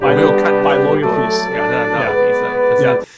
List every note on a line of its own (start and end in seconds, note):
0.00 1.01 G3
0.00 1.00 B3
0.00 0.99 D4
0.00 1.01 G4
1.00 2.03 F#3
1.00 1.51 A3
1.00 2.03 A4
1.00 3.04 D5
1.51 2.02 D4
2.03 3.04 G#3
2.03 3.04 B3
2.03 3.04 B4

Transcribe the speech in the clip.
我没有看那么多亚特兰大的比赛，可是